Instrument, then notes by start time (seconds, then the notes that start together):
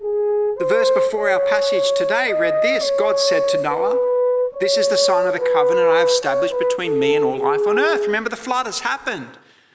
horn
0.00 G#4
0.56 C5
1.14 C#5
2.26 D#5
2.80 C#5
3.67 B4
4.52 C#5
5.37 B4
6.22 C#5
6.51 B4
6.83 A4
7.34 G#4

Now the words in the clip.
The verse before our passage today read this God said to Noah, This is the sign of the covenant I have established between me and all life on earth. Remember, the flood has happened.